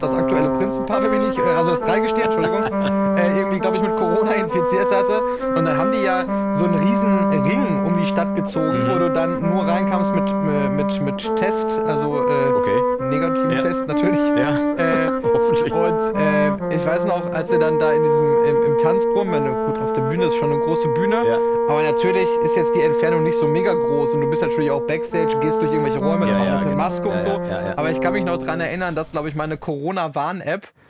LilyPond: \new Staff \with { instrumentName = "bassoon" } { \time 4/4 \tempo 4 = 67 c4 c'8 b8 a4 g4 | a4 b4 c'4 g4~ | g4. c'4 g4.~ | g8 a4 b4 c'4 d'8~ |
d'8 c'8 ais8 a8 g8 f4 ais8~ | ais4. a4 ais4.~ | ais1 | a4 g4 f4 c4 | }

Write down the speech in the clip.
das aktuelle Prinzenpaar, wenn ich nicht, äh, also das Dreigestehen, Entschuldigung, äh, irgendwie, glaube ich, mit Corona infiziert hatte. Und dann haben die ja so einen riesen Ring um die Stadt gezogen, Mhm. wo du dann nur reinkamst mit, äh, mit, mit Test, also äh, Okay. negativen Ja. Test natürlich. Ja, Äh, hoffentlich. und äh, ich weiß noch, als er dann da in diesem im, im Tanzbrunnen, wenn du, gut auf der Bühne ist schon eine große Bühne, Ja. aber natürlich ist jetzt die Entfernung nicht so mega groß und du bist natürlich auch Backstage, gehst durch irgendwelche Räume, da Ja, machen ja, das mit genau. Maske und so. Aber ich kann mich noch dran erinnern, dass, glaube ich, meine Corona-Warn-App